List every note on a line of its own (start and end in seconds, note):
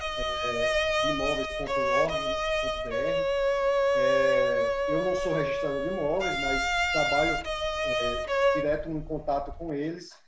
0.00 1.66 D#5
1.66 2.08 C#5
2.08 2.90 D#5
2.90 6.19 C#5
6.19 7.44 F5
7.44 8.27 D#5
8.27 8.69 C#5